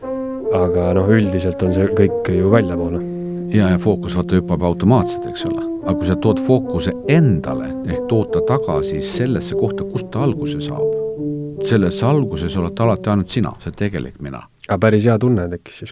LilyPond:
\new Staff \with { instrumentName = "tuba" } { \time 4/4 \tempo 4 = 145 c'4 a4 b4 cis'4 | d'8 a8 ais8 g8 c'4 f4~ | f1 | f'4 e'4 d'4 c'4 |
b4 g4 c'4 b4 | a4 g4 f4 g4 | fis8 e8 d4 a4 d4 | g2. fis4 | }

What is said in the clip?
aga noh, üldiselt on see kõik ju väljapoole. ja, ja fookus vaata hüppab automaatselt, eks ole. aga kui sa tood fookuse endale ehk tood ta tagasi sellesse kohta, kust ta alguse saab, selles alguses oled alati ainult sina, see tegelik mina aga päris hea tunne tekkis siis,